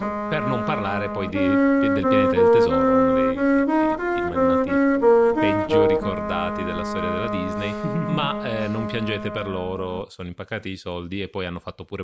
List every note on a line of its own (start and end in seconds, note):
0.00 1.32 G#3
1.33 1.99 C#4
2.02 2.34 C4
2.34 2.68 A#3
2.68 3.34 C4
3.34 3.67 C#4
3.67 3.98 D#4
3.98 4.31 F4
4.34 4.65 C4
4.65 4.99 C#4
5.00 5.34 A#3
5.35 5.68 D#4
5.68 6.00 D#3
6.00 10.00 G#3